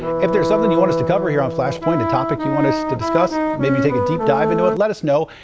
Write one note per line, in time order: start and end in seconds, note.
0.00 1.78 E3
1.80 2.38 E4
2.38 2.97 D#4
2.99 3.29 E4
3.29 3.58 D#4
3.58 3.87 C#4
3.88 4.17 B3
4.17 4.77 A3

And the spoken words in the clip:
If there's something you want us to cover here on Flashpoint, a topic you want us to discuss, maybe take a deep dive into it, let us know.